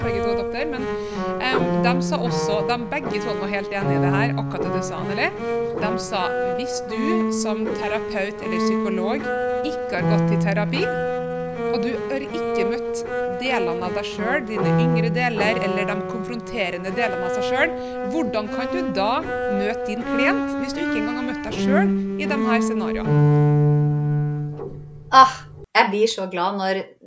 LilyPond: \new Staff \with { instrumentName = "double bass" } { \time 4/4 \tempo 4 = 78 ais4 gis8 fis8 f4 dis4 | gis4 cis4 fis8 gis8 ais8 fis8 | b4 a4 gis4 a4 | b4 e4 b4 ais8 gis8 |
ais4 b8 ais8 gis8 fis8 e4 | fis2 b2 | c'4 b4 cis'4 d'4 | g4 a4 d2 | }